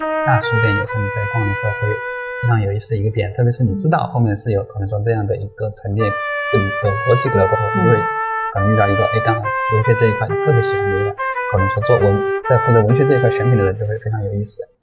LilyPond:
\new Staff \with { instrumentName = "trumpet" } { \time 4/4 \tempo 4 = 140 dis'4 ais'4 b'2~ | b'2 a'2~ | a'1~ | a'2 d''2 |
cis''4 a'2. | d''2 c''4 b'4 | g'2 c''8 b'8 c''8 d''8 | g'4 a'4 g'2 | }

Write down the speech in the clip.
大书店有时候你在逛的时候会非常有意思的一个点，特别是你知道后面是有可能说这样的一个陈列跟的逻辑格过后，你会可能遇到一个哎，刚好文学这一块你特别喜欢的人，可能说做文在负责文学这一块选品的人就会非常有意思，